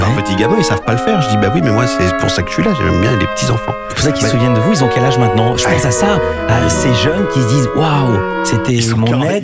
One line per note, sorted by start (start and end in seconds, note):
0.00 0.40 G#3
0.00 0.80 D#4
0.00 0.39 C5
0.00 0.81 G#5
0.40 0.79 A#3
0.40 0.80 C#5
0.80 1.60 C4
0.80 4.75 G#4
0.80 1.59 D#5
0.80 1.58 F#5
1.58 2.37 C#4
1.58 2.39 C#5
1.58 2.37 E5
2.37 3.95 G#3
2.37 3.97 C5
2.37 3.95 D#5
3.97 4.37 C#4
3.97 5.52 C#5
3.97 4.75 E5
4.37 4.76 B3
4.75 5.55 A#3
4.75 6.33 F#4
4.75 5.54 F#5
5.52 5.94 B3
5.52 7.89 B4
5.52 6.35 D#5
5.94 6.34 A#3
6.35 6.72 G#3
6.35 6.72 E4
6.35 6.74 E5
6.72 7.11 F#3
6.72 7.12 F#4
6.72 7.13 D#5
7.12 7.91 E3
7.12 7.92 G#4
7.12 8.71 C#5
7.91 8.70 F#3
7.91 8.31 F#4
7.91 8.71 A#4
8.31 8.71 E4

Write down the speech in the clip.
par petit gamin. Ils savent pas le faire. Je dis bah oui, mais moi c'est pour ça que je suis là. J'aime bien les petits enfants. C'est pour ça qu'ils Bah, se souviennent de vous. Ils ont quel âge maintenant? Je pense à ça, à oui. ces jeunes qui se disent waouh, c'était Ils ont mon aide.